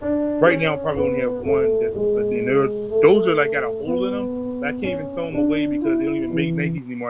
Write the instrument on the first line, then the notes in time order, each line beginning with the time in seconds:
tuba
0.01 D4
0.47 C#4
0.96 B3
1.45 A3
1.94 G#3
2.90 A3
3.86 B3
4.83 C#4
5.34 D4
5.81 E4
6.29 E3